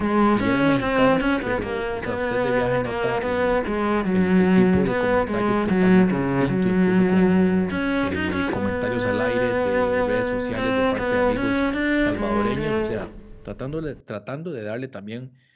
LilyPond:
\new Staff \with { instrumentName = "cello" } { \time 4/4 \tempo 4 = 148 gis4 cis'4 c'4 cis'8 b8 | ais4 b2 ais4 | b4 gis4 fis2 | b4 gis4 fis4 cis4 |
fis2. cis'4 | dis'8 cis'8 b2.~ | b2 c'4 b4 | cis'4 d'4 gis4 a4 | }